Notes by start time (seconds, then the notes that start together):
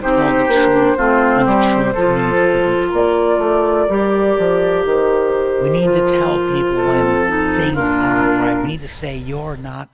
0.00 C4 D#4 G4 C5
0.47 A#3 D4
0.96 A3 C4 F4
1.45 G3 G4
1.94 F3 F4 A4
2.89 A#3 A#4 D5
3.38 A3
3.88 G3 G4
4.38 F3
4.84 D#3 C5
5.78 F3 F4
6.75 A4
6.82 F2
7.27 D#4
7.74 A#2 D4 F4 A#4